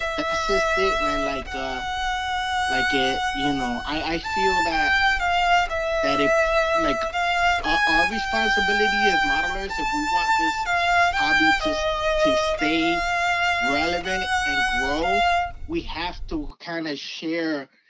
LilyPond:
\new Staff \with { instrumentName = "violin" } { \time 4/4 \tempo 4 = 124 e''2. fis''4~ | fis''1~ | fis''8. a''4 g''4 f''4 e''16~ | e''2~ e''8. f''4 gis''16~ |
gis''8. g''2.~ g''16 | a''2 f''4 g''4 | dis''2 f''2~ | f''4 fis''2 f''4 | }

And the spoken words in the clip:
that's just it, man. Like uh like it, you know, I, I feel that that if like uh, our responsibility as modelers, if we want this hobby to to stay relevant and grow, we have to kind of share,